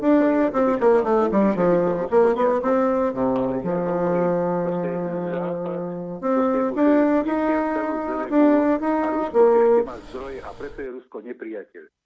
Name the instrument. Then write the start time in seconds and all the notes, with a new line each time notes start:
bassoon
0.00 D4
0.52 C4
0.80 A#3
1.03 A3
1.31 G3
1.55 F3
2.10 A#3
2.35 B3
2.62 C4
3.13 C3
3.63 F3
6.21 C4
6.75 D4
7.25 D#4
8.29 D4
8.80 D#4
9.32 A#3